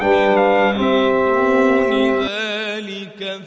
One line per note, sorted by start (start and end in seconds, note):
0.00 0.78 G3
0.00 0.74 D4
0.00 0.76 B4
0.00 0.36 G5
0.36 0.73 F5
0.74 2.24 C4
0.74 2.27 C4
0.74 2.26 G4
0.81 2.27 E5